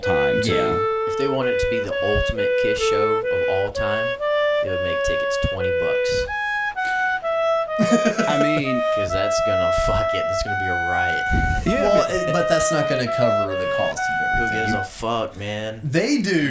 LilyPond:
\new Staff \with { instrumentName = "clarinet" } { \time 4/4 \tempo 4 = 129 b'4 a'2 b'4 | cis''4 b'4 a'4 b'4 | cis''4 d''4 cis''2 | b'4. gis''4 fis''4 e''8~ |
e''8 dis''4 e''4 dis''4 e''8~ | e''2~ e''8 fis''4.~ | fis''4 e''4 dis''2 | e''4 cis''4 fis''2 | }